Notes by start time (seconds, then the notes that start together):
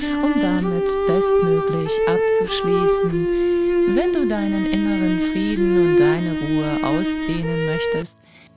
0.00 D4
0.62 G4
1.85 A4
2.47 G4
3.10 F4
4.34 D#4
5.56 F4
6.17 D#4
7.42 A#4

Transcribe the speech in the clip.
um damit bestmöglich abzuschließen, wenn du deinen inneren Frieden und deine Ruhe ausdehnen möchtest,